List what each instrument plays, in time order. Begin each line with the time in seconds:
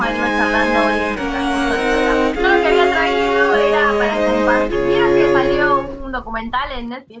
0.00 cello G#3, viola D#4, violin C5 G#5
1.16 cello A#3, viola C#4, violin A#4 F#5
1.75 cello C4, viola D#4
2.34 cello C#4, viola F4, violin G#4 F5
2.65 viola F#4
2.92 viola G#4, violin C#5
3.49 cello G#3, violin D#5
4.12 viola D#4, violin C5
4.69 cello C#3, viola F4, violin G#4 C#5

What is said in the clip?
a irlo charlando hoy en el transcurso del programa. Yo lo que había traído era para compartir. ¿Vieron que salió un documental en Netflix?